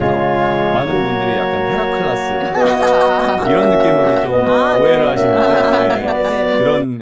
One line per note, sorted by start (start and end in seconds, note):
0.00 0.85 C#3
0.00 0.83 G#3
0.00 0.83 F4
0.00 2.56 C#5
0.83 2.54 F#3
0.83 2.55 A#3
0.83 6.84 F#4
2.54 3.39 B3
2.54 3.42 B3
2.54 3.42 D#5
3.41 4.27 A#3
3.41 4.27 C#4
3.41 4.29 E5
4.27 5.12 B3
4.27 5.14 B3
4.27 5.15 D#5
5.12 5.99 A#3
5.12 5.97 C#4
5.12 6.00 E5
6.00 6.84 B3
6.00 6.84 D5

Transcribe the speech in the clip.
해서 아. 많은 분들이 약간 헤라클라스나 아. 이런 느낌으로 좀 아, 오해를 네. 하시는데 아, 네. 네, 네. 그런